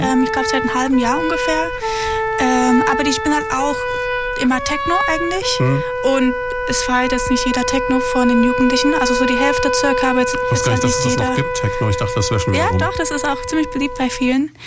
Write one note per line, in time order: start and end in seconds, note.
0.00 0.90 A4
0.92 1.81 B4
1.81 3.58 A4
3.58 4.48 B4
4.49 5.39 C#5
5.41 14.34 B4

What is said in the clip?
ähm, ich glaube seit einem halben Jahr ungefähr. Ähm, aber ich bin halt auch immer Techno eigentlich. Hm. Und es feiert jetzt nicht jeder Techno von den Jugendlichen. Also so die Hälfte circa, aber jetzt, jetzt halt nicht, dass es das noch gibt, Techno. Ich dachte, das wäre schon wieder Ja, rum. doch, das ist auch ziemlich beliebt bei vielen.